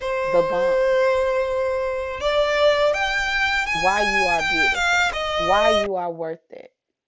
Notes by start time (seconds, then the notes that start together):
0.00 C5
2.20 D5
2.93 G5
3.66 G#5
4.38 G5
4.74 F5
5.13 D#5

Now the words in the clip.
the bomb, why you are beautiful, why you are worth it.